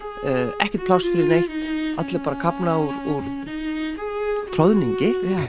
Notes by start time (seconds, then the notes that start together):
0.00 G#4
0.77 F#4
1.02 F4
1.48 D#4
1.98 C#4
3.46 D#4
3.97 G#4
4.47 F#4